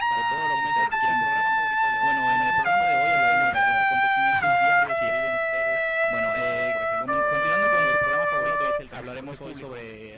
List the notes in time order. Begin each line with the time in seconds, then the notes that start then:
0.00 A#5
0.91 A5
2.64 F5
3.54 G5
4.41 F5
4.88 E5
7.07 D5